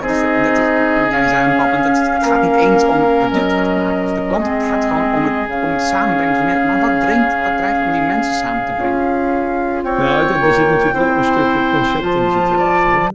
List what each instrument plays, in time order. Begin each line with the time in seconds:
0.00 bassoon C4, clarinet D#4, oboe G#4, flute D#5
1.11 clarinet C#4, bassoon C#4, flute F5
2.21 bassoon A#3, oboe A#4
3.30 bassoon F#3, flute D#5
4.38 bassoon G#3, clarinet C4, oboe G#4
5.47 bassoon C#3, clarinet C#4, flute F5
8.76 bassoon C#4, clarinet F4
9.83 bassoon C4, oboe C#5, flute G5
10.40 bassoon A#3
10.92 bassoon C4, clarinet E4, oboe C5
11.99 bassoon F3, clarinet F4, flute A5
12.58 oboe D5